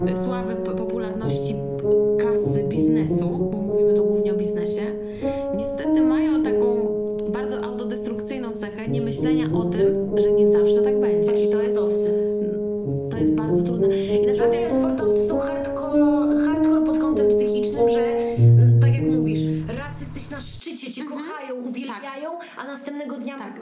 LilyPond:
\new Staff \with { instrumentName = "tuba" } { \time 4/4 \tempo 4 = 98 fis2 cis4 gis4 | cis8 dis8 f8 fis8 gis2~ | gis8 cis'4 dis'4 gis4.~ | gis2~ gis8 cis8 dis8 f8 |
g8 gis2.~ gis8~ | gis4 cis8 dis8 f8 g8 gis8 ais8 | c'8 gis8 cis'4 d'4 dis'4 | gis4 ais4 ais,4 dis4 | }